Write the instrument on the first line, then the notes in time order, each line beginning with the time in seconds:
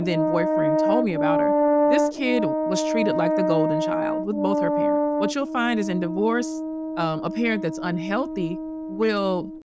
horn
0.00 D#4
1.07 D4
2.15 D#4
4.30 D4
5.37 D#4